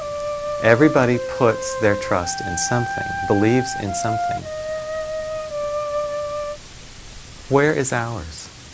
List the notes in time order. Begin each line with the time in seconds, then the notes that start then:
0.00 D5
1.12 C5
2.19 G5
3.85 F5
4.41 D#5
5.49 D5